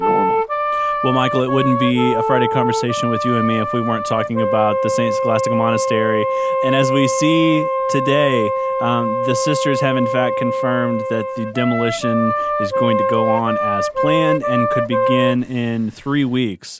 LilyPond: \new Staff \with { instrumentName = "saxophone" } { \time 4/4 \tempo 4 = 125 a'4 d''2 cis''4 | a'2 d''2~ | d''4 c''2.~ | c''1~ |
c''1~ | c''1 | e''4 d''4. c''4. | d''4 c''4 d''4 c''4 | }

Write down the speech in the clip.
normal. Well, Michael, it wouldn't be a Friday conversation with you and me if we weren't talking about the St. Scholastica Monastery. And as we see today, um, the sisters have in fact confirmed that the demolition is going to go on as planned and could begin in three weeks,